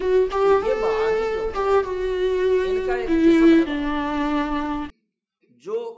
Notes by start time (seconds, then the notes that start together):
0.00 F#4
0.31 G4
0.62 A4
1.54 G4
1.84 F#4
3.07 E4
3.66 D4